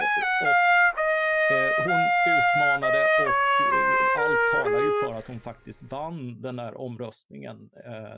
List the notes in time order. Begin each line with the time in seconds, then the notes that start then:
0.00 G#5
0.22 F#5
0.45 F5
0.96 D#5
1.87 F5
2.81 D#5
3.25 C#5
3.71 C5
4.17 A#4
4.64 G#4